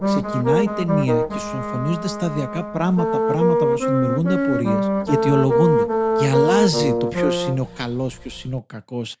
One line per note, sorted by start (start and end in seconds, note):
0.00 0.21 G3
0.22 0.43 G#3
0.43 0.64 A#3
0.64 0.85 G#3
0.87 1.05 G3
1.05 1.26 D#3
1.29 2.95 G#3
2.95 3.37 A3
3.37 3.78 A#3
3.78 4.20 C4
4.24 4.63 C#4
4.63 5.05 G3
5.05 5.47 A3
5.48 5.87 A#3
5.87 6.29 A3
6.30 6.70 A#3
6.70 7.12 A#2
7.14 7.56 F3